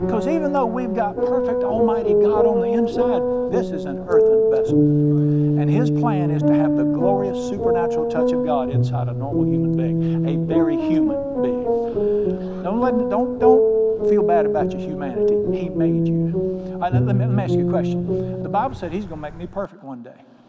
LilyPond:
\new Staff \with { instrumentName = "tuba" } { \time 4/4 \tempo 4 = 103 fis2 b4 ais8 gis8 | ais4 b4 fis4 a4 | d2. d'4 | b4 ais4 b4 b,4 |
e2 e'8 dis'8 cis'8 b8 | ais8 gis8 fis4 b4 a4 | gis4 fis4 gis8 fis8 e4 | fis4 b,4 f4 fis4 | }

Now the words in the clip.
Because even though we've got perfect Almighty God on the inside, this is an earthen vessel. And his plan is to have the glorious supernatural touch of God inside a normal human being, a very human being. Don't, let, don't, don't feel bad about your humanity. He made you. Right, let, me, let me ask you a question. The Bible said he's going to make me perfect one day.